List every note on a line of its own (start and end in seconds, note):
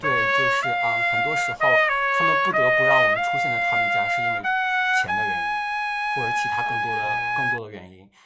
0.02 0.61 C#5
0.61 1.56 F5
1.60 1.88 D#5
1.88 2.51 C#5
2.52 3.15 D#5
3.15 4.42 F5
4.43 5.06 F#5
5.07 7.58 G#5